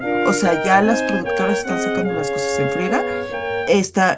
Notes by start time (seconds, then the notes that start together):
0.00 D4 F4 A#4 F5
0.41 D#4 G5
0.82 C4 C5 G#5
1.23 A#3 A#4 C#5 G5
1.64 C4 G#4 D#5 F#5
2.04 C#4 C#5 F5
2.87 B3
3.31 A#3 A#4 G5